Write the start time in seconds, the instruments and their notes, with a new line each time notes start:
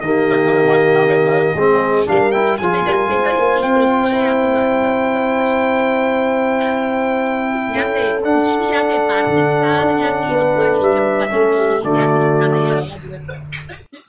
0.00 tuba D#3, trombone A#3, horn G4, trumpet D#5
1.54 tuba G#3, trombone C4, horn G#4
2.05 tuba G3, trombone D4, horn A#4, trumpet F5
2.31 trombone E4, trumpet G5
2.57 tuba F3, trombone F4, horn G#4, trumpet G#5
2.85 tuba G3, horn A#4
3.07 tuba G#3, horn C5
3.38 tuba A#3
3.62 tuba C4, trumpet G5
4.11 trombone E4
7.72 tuba C#4, horn A4
8.23 tuba D4, trombone D4, trumpet F#5
9.26 tuba D3
9.81 tuba D4
10.02 tuba C#4
10.28 tuba B3, horn B4
10.55 tuba A3
10.80 tuba G3, trumpet E5
11.29 tuba A3, trombone C#4, horn A4
11.57 horn G4
11.83 tuba D3, trombone A3, horn F#4, trumpet D5